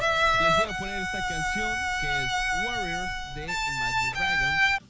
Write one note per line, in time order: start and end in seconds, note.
0.00 0.66 E5
0.68 3.47 F#5
3.47 4.13 A5
4.14 4.78 G5